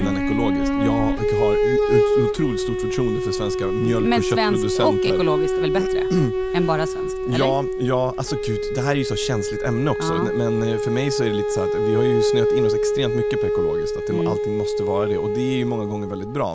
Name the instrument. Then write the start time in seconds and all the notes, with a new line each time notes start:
viola
0.00 C#4
1.17 G#4
2.35 F#4
8.25 G#4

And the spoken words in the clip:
innan ekologiskt. Jag har otroligt stort förtroende för svenska mjölk Men och svenskt och köttproducenter. ekologiskt är väl bättre än bara svenskt? Eller? Ja, ja, alltså gud, det här är ju så känsligt ämne också. Ja. Men eh, för mig så är det lite så att vi har ju snöat in oss extremt mycket på ekologiskt, att det, Mm. allting måste vara det. Och det är ju många gånger väldigt bra.